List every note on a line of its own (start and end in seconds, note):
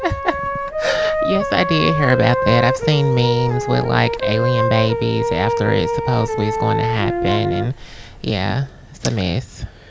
0.00 0.70 C#5
0.70 1.39 D#5
1.39 2.08 C#5
2.08 2.78 C5
2.80 3.49 A#4
3.49 3.83 G#4
3.83 4.18 A#4
4.20 4.88 C5
4.88 6.27 A#4
6.27 6.97 A4
6.98 7.68 F4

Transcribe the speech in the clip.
Yes, I did hear about that. I've seen memes with like alien babies after it supposedly is going to happen, and yeah, it's a mess.